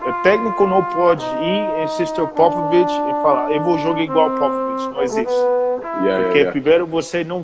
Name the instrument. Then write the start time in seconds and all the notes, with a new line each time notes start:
trombone
0.00 F4
1.17 D#4
2.33 D4
4.06 C4
4.94 B3
5.10 A3
5.23 B3
5.82 E4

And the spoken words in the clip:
o técnico não pode ir em Sister Popovich e falar, eu vou jogar igual Popovich, não existe. Yeah, Porque yeah, primeiro você não